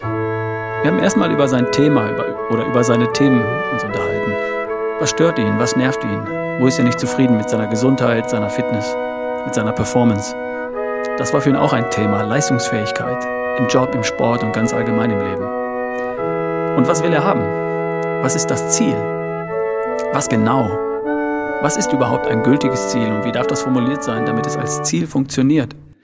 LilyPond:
<<
  \new Staff \with { instrumentName = "trumpet" } { \time 4/4 \tempo 4 = 77 cis''2 b'4 cis''4 | d''4 e''4 cis''2 | e''4 fis''2.~ | fis''4.~ fis''16 dis''4 e''4 fis''16~ |
fis''8. dis''4 e''2 dis''16~ | dis''8. e''2.~ e''16~ | e''2. fis''4~ | fis''4 e''4. d''4. | }
  \new Staff \with { instrumentName = "horn" } { \time 4/4 a'2 b'4 a'4~ | a'4 b'4 a'2 | b'1~ | b'2~ b'8. cis''8 b'8 cis''16~ |
cis''8. b'4. ais'8 b'4~ b'16~ | b'1~ | b'4 cis''8 d''8 a'2 | b'2 a'2 | }
  \new Staff \with { instrumentName = "trombone" } { \time 4/4 e'1 | fis'4 e'2.~ | e'4 dis'2.~ | dis'4.~ dis'16 gis'4 fis'4~ fis'16~ |
fis'4.~ fis'16 e'8 fis'8 gis'4 fis'16~ | fis'8. gis'2.~ gis'16~ | gis'4 a'4 e'8 cis'8 d'4~ | d'2 cis'4 fis'4 | }
  \new Staff \with { instrumentName = "tuba" } { \time 4/4 a,4 a4 gis4 a4 | gis8 fis8 gis4 a2 | e4 b2.~ | b2~ b8. ais4~ ais16~ |
ais8. b4 cis'4 b4~ b16~ | b8. e2.~ e16~ | e4 a8 b8 cis'8 a8 d'8 cis'8 | b8 a8 g4 a4 d4 | }
>>